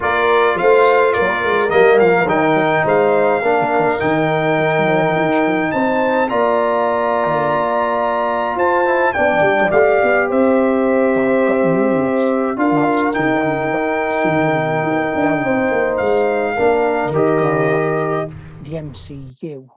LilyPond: <<
  \new Staff \with { instrumentName = "trumpet" } { \time 4/4 \tempo 4 = 105 d''4 f''4 d''4 dis''8 f''8 | g''4 f''2 g''4~ | g''2 a''4 ais''4~ | ais''2. a''4 |
g''4 f''4 e''2~ | e''2 f''4 g''4~ | g''1 | f''2 dis''2 | }
  \new Staff \with { instrumentName = "horn" } { \time 4/4 ais'4 c''4 ais'2~ | ais'4 c''4 ais'2~ | ais'2 c''4 d''4~ | d''2. c''4 |
d''2 c''2~ | c''2 ais'2~ | ais'2. c''4~ | c''4 ais'2. | }
  \new Staff \with { instrumentName = "trombone" } { \time 4/4 f'2. ais4 | dis'2 d'4 dis'4~ | dis'2. f'4~ | f'2.~ f'8 e'8 |
d'4 g'2.~ | g'2 f'4 dis'4~ | dis'1~ | dis'4 d'4 g'2 | }
  \new Staff \with { instrumentName = "tuba" } { \time 4/4 ais4 a4 ais8 gis8 g8 f8 | dis4 gis4 ais4 dis4~ | dis4 dis'4 c'4 ais4~ | ais2. f'4 |
b8 g8 a8 b8 c'2~ | c'2 d'4 dis'4~ | dis'4 dis4 dis'8 d'8 c'8 ais8 | gis4 ais4 dis2 | }
>>